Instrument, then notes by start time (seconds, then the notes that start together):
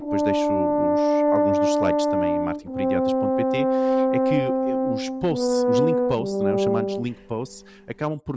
horn
0.00 D4
2.66 C4
5.29 B3
6.17 G3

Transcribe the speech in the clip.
depois deixo os, alguns dos slides também em marketingporidiotas.pt, é que eh, os posts, os link posts, né, os chamados link posts, acabam por